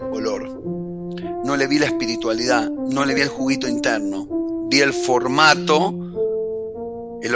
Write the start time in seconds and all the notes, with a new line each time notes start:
0.00 C4
0.64 F3
1.22 F4
1.85 E4
2.46 D4
2.76 C4
3.08 A#3
3.36 C4
3.64 D4
4.30 E4
4.90 F4
5.51 F3
6.14 A3
6.74 A#3